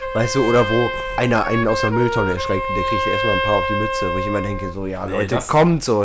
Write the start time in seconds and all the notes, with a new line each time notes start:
0.00 C5
1.42 C#5
1.67 C5
1.91 A#4
2.36 C5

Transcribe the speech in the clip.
Weißt du, oder wo einer einen aus einer Mülltonne erschreckt und der kriegt erstmal ein paar auf die Mütze, wo ich immer denke, so, ja, Leute, das- kommt so.